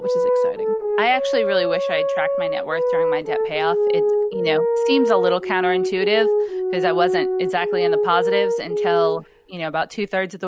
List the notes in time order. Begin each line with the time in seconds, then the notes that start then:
0.00 B4
0.56 A4
0.80 G#4
1.10 C#5
2.69 B4
3.24 A4
3.51 G#4
4.31 A#4
5.39 F#4
5.96 G#4
6.47 F#4
7.56 G#4
8.09 A#4
8.66 G#4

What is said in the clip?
which is exciting. I actually really wish I had tracked my net worth during my debt payoff. It, you know, seems a little counterintuitive because I wasn't exactly in the positives until, you know, about two thirds of the